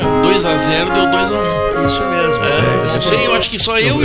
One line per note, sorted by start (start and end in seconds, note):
0.00 0.43 G#3
0.00 0.41 C4
0.00 0.41 D#4
0.00 0.42 G#4
0.41 0.86 C4
0.41 0.84 D#4
0.41 1.06 G#4
0.41 0.86 D#5
0.86 1.29 C#4
0.86 1.07 F4
0.86 1.30 F5
1.10 1.25 F#4
1.10 1.30 A#4
1.25 1.72 G#3
1.25 2.11 G#4
1.25 1.72 C5
1.25 1.72 D#5
1.72 1.96 C#4
1.72 3.01 C#5
1.72 2.59 F5
1.96 2.18 C4
2.16 2.38 A#3
2.16 3.01 A#4
2.38 2.60 G#3
2.61 3.03 F#3
2.61 3.43 D#5
3.01 3.43 G#3
3.01 3.22 G#4
3.01 3.43 C5
3.22 3.43 F#4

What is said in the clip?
É 2 a 0 deu 2 a 1 Isso mesmo. É, é, não depois, sei, eu acho que só eu, eu e o outro.